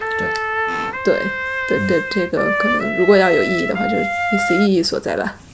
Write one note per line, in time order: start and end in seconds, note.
0.00 0.92 A4
0.92 2.33 C5
2.36 2.80 D5
2.80 3.73 E5
3.74 4.67 F5